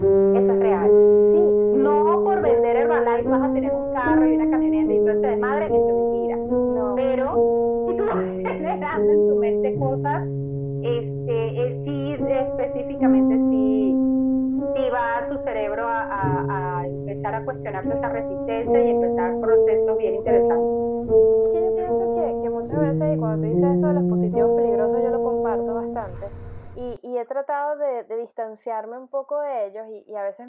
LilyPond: \new Staff \with { instrumentName = "tuba" } { \time 4/4 \tempo 4 = 74 g4 gis2 ais4 | c'8 cis'8 dis'4 gis4 ais4 | b4 ais4 fis4 gis4 | cis2. cis'4 |
c'2 cis'2 | cis2 cis'4 ais4 | a4 ais4 a4 ais4 | dis4 f4 ais2 | }